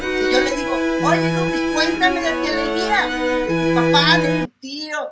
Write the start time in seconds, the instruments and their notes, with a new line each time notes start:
0.00 cello D#4, viola F#4, violin B4 F#5
0.49 viola E4, cello E4, violin G#5
0.99 cello E3
1.49 cello E4
1.73 cello D#4
1.98 cello C#4, violin C#5
2.24 cello B3
2.49 cello A3, violin F#5
2.96 cello B3, viola D#4, violin B4
3.47 cello E3, viola E4, violin G#5
3.99 viola D#4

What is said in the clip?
Si yo le digo, oye Lupis, cuéntame de Teleguía, de tu papá, de tu tío